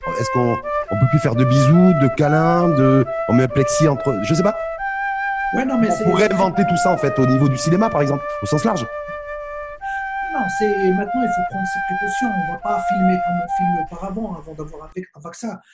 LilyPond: \new Staff \with { instrumentName = "flute" } { \time 4/4 \tempo 4 = 138 c''4. d''8 e''4 d''4 | e''4 fis''4 d''4 e''4 | d''4 e''2 g''4~ | g''4 e''2 f''4 |
dis''4 d''2.~ | d''2~ d''8 g''4.~ | g''4. f''4 g''4.~ | g''4 f''2 g''4 | }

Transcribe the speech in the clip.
Est-ce qu'on on peut plus faire de bisous, de câlins, de on met un plexi entre, je sais pas. Ouais, non, mais on pourrait inventer tout ça en fait au niveau du cinéma par exemple, au sens large. Non, non, c'est maintenant il faut prendre ses précautions. On va pas filmer comme on filmait auparavant avant d'avoir un vaccin.